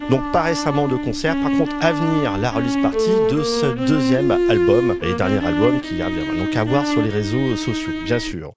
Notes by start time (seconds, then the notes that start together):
0.00 D4
1.24 C#4
1.65 D4
2.52 C#4
2.92 A3
3.35 A#3
3.76 C4
4.16 F4
5.00 A#3
5.20 C4
5.40 D4
5.83 D#4
6.66 D4
7.09 D#4